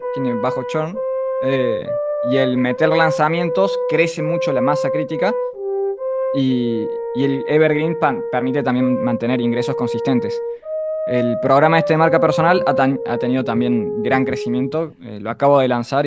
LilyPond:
\new Staff \with { instrumentName = "horn" } { \time 4/4 \tempo 4 = 130 b'2 c''2 | d''4. c''16 b'16 c''4 b'4~ | b'4 c''2 b'4 | g'4 c''4 ais'2~ |
ais'2. c''4 | ais'2. dis''4~ | dis''4 d''4 c''2 | ais'4 gis'2. | }